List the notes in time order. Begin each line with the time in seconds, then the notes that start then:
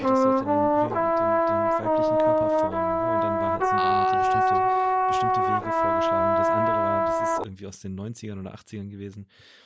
0.00 C4
0.44 D4
0.94 E4
1.83 D#4
2.71 E4
3.60 F#4
5.62 E4